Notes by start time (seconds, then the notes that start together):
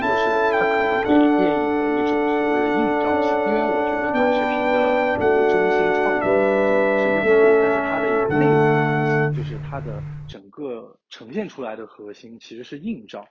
0.00 C#4 E4 A4 A5
0.52 G5
1.04 D4 F#5
3.10 C#4
4.12 B3 B4 G5
5.18 A3 F#4 F#5
6.20 G3 B4 E5
7.22 A3 C#4 A4
8.29 D3 A3 F#5